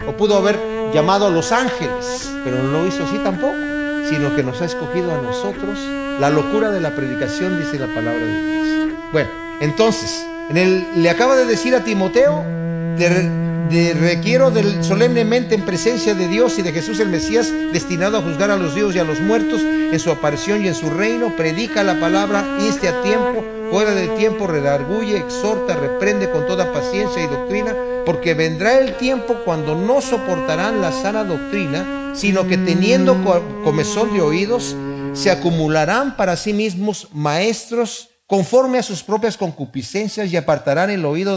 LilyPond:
\new Staff \with { instrumentName = "cello" } { \time 4/4 \tempo 4 = 54 a4 b4 cis'4 d'4 | b4 cis'4 d'4 dis'4 | e'2. e4~ | e2 e'4 dis'4 |
cis'4 dis'4 e'4. dis'8 | cis'8 b8 a4 b2~ | b2 ais4 c'4 | cis'4 fis4 gis4 cis4 | }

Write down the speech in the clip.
O pudo haber llamado a los ángeles, pero no lo hizo así tampoco, sino que nos ha escogido a nosotros. La locura de la predicación dice la palabra de Dios. Bueno, entonces, en el, le acaba de decir a Timoteo, de, requiero solemnemente en presencia de Dios y de Jesús el Mesías, destinado a juzgar a los vivos y a los muertos en su aparición y en su reino, predica la palabra, inste a tiempo, fuera de tiempo, redarguye, exhorta, reprende con toda paciencia y doctrina, porque vendrá el tiempo cuando no soportarán la sana doctrina, sino que teniendo comezón de oídos, se acumularán para sí mismos maestros conforme a sus propias concupiscencias y apartarán el oído